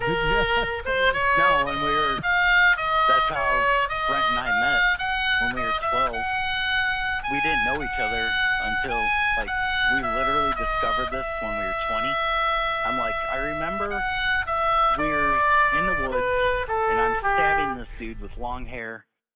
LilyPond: \new Staff \with { instrumentName = "oboe" } { \time 4/4 \tempo 4 = 108 ais'4. c''8 cis''4 dis''4 | f''4 dis''4 cis''4 dis''4 | f''4 fis''4 dis''8 e''8 fis''4~ | fis''4 gis''4 fis''2 |
gis''4 fis''4 e''4 dis''4 | e''1~ | e''4 fis''4 e''4 d''4~ | d''4 b'4 a'4 g'4 | }